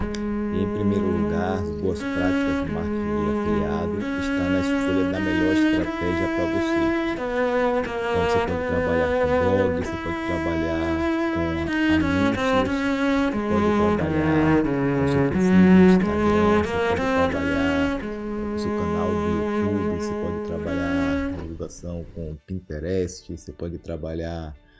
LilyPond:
\new Staff \with { instrumentName = "cello" } { \time 4/4 \tempo 4 = 90 gis2. cis'4 | gis2 cis'4.~ cis'16 dis'16~ | dis'8. e'2 b4 ais16~ | ais8. b2 e'4~ e'16~ |
e'4. dis'8 cis'8 c'8 cis'4 | gis4 dis4 cis4 fis4 | gis4 ais8 c'8 cis'4 gis4~ | gis2. cis'4 | }